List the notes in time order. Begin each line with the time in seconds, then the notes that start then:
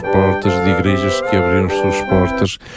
0.00 G3 D4 B4 G5
0.42 A3 A4 C5 F5
0.62 B3 D5
0.84 C4 G4 C5 E5
1.06 B3
1.21 A3 A4 F5
1.66 G3 D4 B4 G5
2.05 C4 E4 C5
2.28 B4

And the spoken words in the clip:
portas, de igrejas que abriram as suas portas